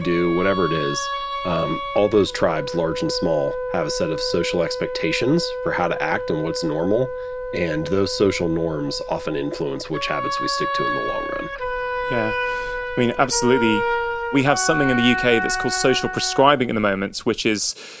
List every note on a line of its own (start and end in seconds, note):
0.00 2.25 C#5
2.25 9.90 B4
9.93 11.59 C#5
11.59 13.29 B4
13.31 14.43 A#4
14.43 16.70 F#4